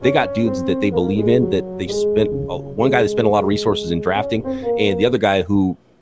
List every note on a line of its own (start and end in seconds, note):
0.01 0.45 C#4
0.45 0.92 C4
0.92 1.15 A#3
1.17 1.40 G#3
1.41 1.87 F#3
1.88 2.31 G#3
2.31 2.77 C#3
2.77 4.15 G#3
4.15 4.38 C#4
4.43 4.63 C4
4.63 5.09 A#3